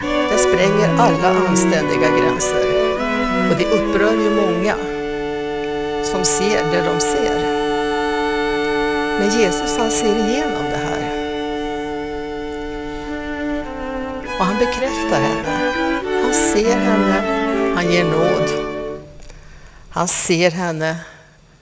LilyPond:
<<
  \new Staff \with { instrumentName = "violin" } { \time 4/4 \tempo 4 = 101 d''4 cis''2 b'4 | d''4 e''4 d''8 cis''4. | fis''1~ | fis''1~ |
fis''1~ | fis''1 | gis''4 a''4 g''4 fis''4 | e''2 d''2 | }
  \new Staff \with { instrumentName = "violin" } { \time 4/4 cis''8 b'4. ais'4 fis'4 | b'2. a'4~ | a'1~ | a'1~ |
a'1~ | a'1 | b'4 cis''4 b'4 a'4 | b'4 a'8 g'8 fis'2 | }
  \new Staff \with { instrumentName = "viola" } { \time 4/4 d'8 fis'8 g'8 cis'8 fis'8 e'8 d'4 | fis'4 b4 e'2 | d'1~ | d'1~ |
d'1~ | d'1~ | d'4 e'4 d'8 e'8 fis'8 e'8 | d'4 cis'4 a2 | }
  \new Staff \with { instrumentName = "cello" } { \time 4/4 b4 e4 fis4 b,4 | b8 a8 gis8 fis8 gis4 a4 | d1~ | d1~ |
d1~ | d2 d'4 c'4 | b4 a4 b8 cis'8 d'4 | g4 a4 d2 | }
>>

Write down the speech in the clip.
den spränger alla anständiga gränser. Och det upprör ju många som ser det de ser. Men Jesus han ser igenom det här. Och han bekräftar henne. Han ser henne, han ger nåd. Han ser henne